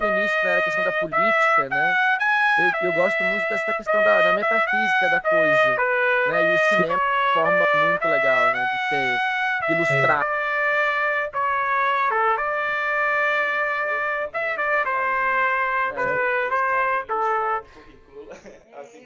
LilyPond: \new Staff \with { instrumentName = "trumpet" } { \time 4/4 \tempo 4 = 109 dis''2 e''4 fis''4 | gis''4 e''2 dis''4 | e''8 fis''4 dis''4 b'4 dis''8~ | dis''8 cis''4 d''4 e''4 fis''8~ |
fis''4. e''4 d''4.~ | d''8 cis''4. a'8 d''4.~ | d''2 e''8 d''8 c''4~ | c''4 b'4 c''4 a'4 | }